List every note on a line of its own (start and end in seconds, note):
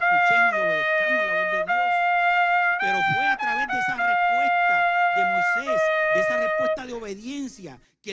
0.00 0.51 F5
0.51 1.66 D#5
1.67 2.79 F5
2.79 3.36 G5
3.38 3.67 G#5
3.68 3.97 F#5
3.97 5.66 F5
5.66 6.80 D#5